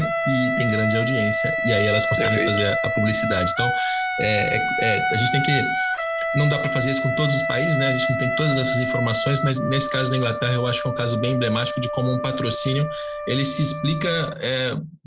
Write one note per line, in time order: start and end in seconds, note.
0.00 3.56 E5
3.56 5.96 F#5
5.97 9.55 E5
9.55 14.35 D5